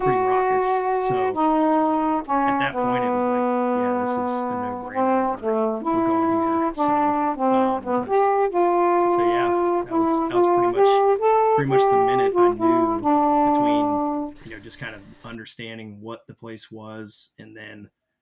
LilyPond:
\new Staff \with { instrumentName = "saxophone" } { \time 4/4 \tempo 4 = 134 fis'2. dis'4~ | dis'4 cis'4 b2~ | b2. c'4 | a4 e'2 d'4~ |
d'8 c'4 b8 g'4 f'4~ | f'2 e'4 f'4 | g'4 a'4 g'4. f'8 | e'4 d'2. | }